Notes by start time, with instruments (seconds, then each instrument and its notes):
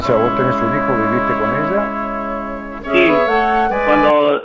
0.00 bassoon C#3, clarinet G#3, oboe E4, flute C#5
2.83 bassoon C#4, clarinet G#4, oboe C#5, flute E5
3.06 bassoon B3
3.26 bassoon A3, clarinet A4, flute F#5
3.69 bassoon G#3, clarinet B4, oboe D5, flute G#5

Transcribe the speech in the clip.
sea, vos tenés un hijo, viviste con ella. sí, cuando